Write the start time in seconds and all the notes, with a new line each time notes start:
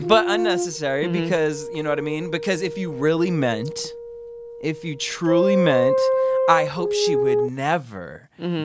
0.00 F4
0.71 A#4
5.26 C5
6.76 G#4